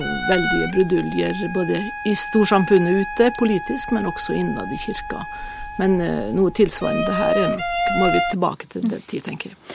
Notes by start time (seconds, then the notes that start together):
0.00 F#5
0.72 G#5
6.80 D#5
7.58 F5